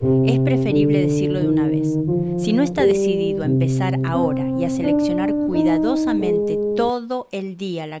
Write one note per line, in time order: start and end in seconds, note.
0.01 0.69 C3
0.69 1.38 D3
1.38 2.07 D#3
2.07 2.76 F3
2.78 3.44 G3
3.44 4.13 C3
4.13 4.82 C4
4.83 5.52 D4
5.54 6.19 D#4
6.19 6.88 G#3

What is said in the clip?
Es preferible decirlo de una vez. Si no está decidido a empezar ahora y a seleccionar cuidadosamente todo el día la